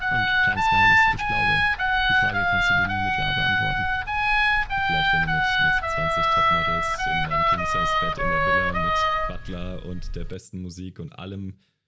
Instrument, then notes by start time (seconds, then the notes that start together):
oboe
0.00 F#5
0.56 A5
1.18 G#5
1.78 F#5
2.33 F5
2.88 F#5
4.06 G#5
4.69 G5
5.26 F#5
5.82 E5
6.97 F#5
7.29 E5
7.57 D#5
8.17 C#5
8.73 D#5